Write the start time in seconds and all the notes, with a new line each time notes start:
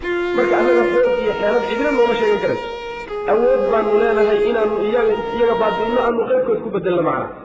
0.02 F4
1.04 A#4
3.07 G#4
5.10 A#4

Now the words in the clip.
marka annaga xoog iyo xeelad cidina nooma sheegan karayso awood baanu leenahay inaanu iyaga baabi'ino aanu qaybkood ku bedelno macna